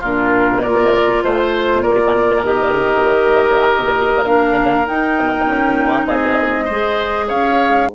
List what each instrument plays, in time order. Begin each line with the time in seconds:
0.00 bassoon A#2, clarinet D4, oboe F4, flute A#4
0.61 bassoon A#3, clarinet F4, oboe A#4, flute D5
1.23 bassoon A3, flute C5, oboe C5
1.82 bassoon A#3, oboe A#4, flute D5
2.42 bassoon D#3, clarinet G4, flute D#5
4.24 bassoon A#3, clarinet D4, flute F5
4.85 clarinet D#4, bassoon D#4, flute G5
5.46 bassoon C#4
6.06 bassoon C4, oboe G#4, flute D#5
6.64 bassoon G#3, oboe C5
6.70 clarinet G#4
7.27 bassoon C#4, oboe C#5, flute F5